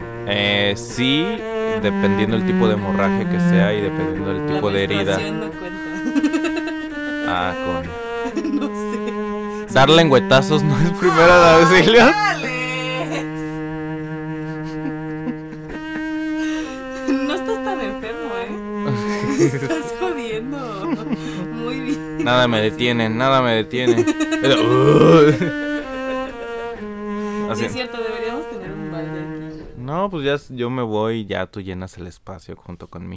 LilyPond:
\new Staff \with { instrumentName = "cello" } { \time 4/4 \tempo 4 = 65 ais,4 ais8 a8 g8 fis8 g8 f8 | dis8 d8 dis4 dis'4. d'8 | c'8 ais8 gis4. g4. | ais4 dis2.~ |
dis4 dis'4 c'4. ais8 | gis4 ais4 dis2~ | dis2 dis'4. d'8 | c'8 ais8 gis4 ais4 dis4 | }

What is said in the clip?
Eh, sí, dependiendo del tipo de hemorragia que sea y dependiendo del tipo La de herida. no cuenta. Ah, coño. no sé. Dar lengüetazos no es primero de ¡Ay, auxilio. Alex! No estás tan enfermo, ¿eh? Estás jodiendo. Muy bien. Nada me detiene, nada me detiene. Sí, es cierto, deberíamos tener un balde aquí para... No, pues ya yo me voy y ya tú llenas el espacio junto con mi